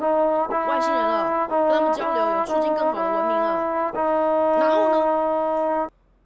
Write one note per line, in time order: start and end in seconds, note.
0.00 0.49 D#4
0.51 1.49 E4
1.49 1.99 D#4
1.99 2.48 E4
2.48 2.95 D#4
2.95 3.94 E4
3.95 5.89 D#4